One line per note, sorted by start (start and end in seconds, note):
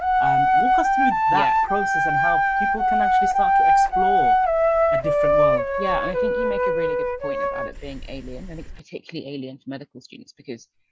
0.00 0.83 F#5
0.83 1.10 G5
1.10 1.66 A5
1.67 2.77 G5
2.77 3.33 F#5
3.33 3.88 G5
3.90 4.46 F#5
4.46 5.01 E5
5.03 5.56 D5
5.56 6.12 C#5
6.12 7.19 B4
7.19 7.74 C#5